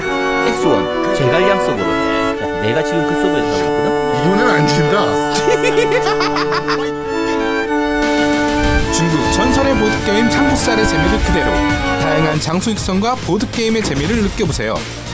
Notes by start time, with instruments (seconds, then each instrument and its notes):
0.00 cello A#3, saxophone C#4, violin F#4 F#5
0.56 cello B3, saxophone D4, violin D5
0.90 saxophone E4
1.19 saxophone F#4, violin B4
1.76 cello C#4, saxophone E4, violin A4 E5
2.35 cello D4, saxophone D4, violin F#5
3.53 cello D3
7.05 cello C#4, saxophone E4, violin A5
7.39 violin G5
7.65 saxophone D4, cello D4, violin F#5
8.56 violin G5
8.82 cello C#4, saxophone E4, violin A5
9.72 violin G5
10.00 cello D4, saxophone D4, violin F#5
10.60 cello C#4, saxophone E4, violin G5
11.19 saxophone D4, cello D4, violin F#5
11.46 violin B4
11.75 cello A#3, saxophone C#4, violin C#5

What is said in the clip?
S1, 제갈량 서버로 해. 야, 내가 지금 그 서버에서 하고 있거든? 이번엔 안 진다. 중국 전설의 보드게임 삼국살의 재미를 그대로 다양한 장수 육성과 보드게임의 재미를 느껴보세요.